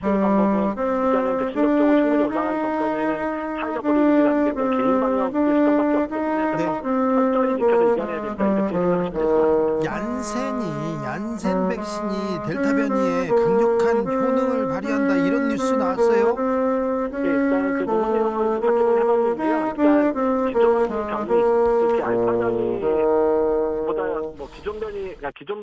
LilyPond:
\new Staff \with { instrumentName = "bassoon" } { \time 4/4 \tempo 4 = 79 g4 c'4 d'4 dis'4~ | dis'4 d'4 c'4 d'4 | dis'4 c'4 ais8 gis8 g8 f8 | dis4 gis2 fis8 gis8~ |
gis8 cis'8 c'8 ais4 c'4 cis'8~ | cis'8 c'8 ais8 c'4 cis'4 a8~ | a8 ais4 dis'8 d'8 c'8 ais8 gis8 | ais4 ais,4 dis2 | }